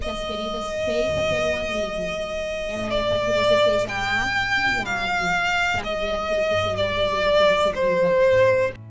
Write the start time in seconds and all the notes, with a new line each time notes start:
0.01 D#5
2.90 D5
3.88 G5
4.85 F5
5.83 D#5
6.76 D5
7.74 C5